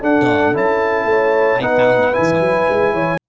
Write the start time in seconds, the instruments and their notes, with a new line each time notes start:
0.00 tuba D4, trombone D4, horn A4, trumpet F#5
0.53 tuba C#4, trombone E4, trumpet A5
1.04 tuba A3, horn C#5
1.60 tuba B3, trombone D#4, horn B4, trumpet F#5
2.12 tuba E3, trombone E4, trumpet G#5
2.40 tuba F#3
2.69 tuba G#3
2.92 tuba E3, horn C#5